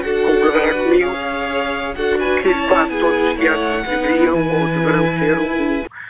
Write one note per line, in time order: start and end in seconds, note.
0.00 1.00 D4
0.00 0.51 F#4
0.00 0.52 A4
0.00 0.95 F#5
0.52 0.74 G#4
0.52 0.99 B4
0.74 0.98 F#4
0.99 1.95 C#4
0.99 1.96 G#4
0.99 1.95 C#5
0.99 1.94 F5
1.95 2.42 D4
1.95 2.43 F#4
1.95 2.19 A4
1.95 2.19 F#5
2.19 2.41 B4
2.19 2.43 G#5
2.41 2.89 C#4
2.41 3.86 E4
2.41 2.88 C#5
2.41 2.89 A5
2.89 3.36 B3
2.89 3.36 G#4
2.89 3.37 G#5
3.36 3.84 A3
3.36 3.84 C#5
3.36 4.33 F#5
3.85 4.33 B3
3.85 4.30 D#4
3.85 5.87 B4
4.30 5.37 E3
4.30 5.85 E4
4.30 5.87 G#5
5.37 5.85 E4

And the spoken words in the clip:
concordará comigo, que quase todos os teatros deveriam ou deverão ter um,